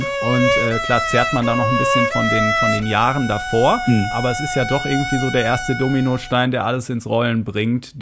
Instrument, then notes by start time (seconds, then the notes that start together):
violin
0.00 C#5
0.71 E5
1.42 C#5
2.10 E5
2.81 F#5